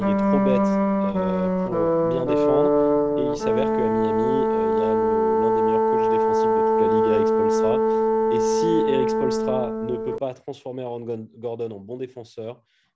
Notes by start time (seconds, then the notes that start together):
0.00 G3
1.13 F#3
1.69 E3
2.24 D3
3.38 A3